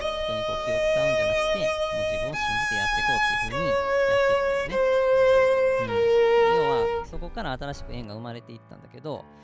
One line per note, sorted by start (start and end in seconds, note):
0.00 2.33 D#5
2.33 3.50 G#5
3.51 4.68 C#5
4.70 5.87 C5
5.87 7.04 A#4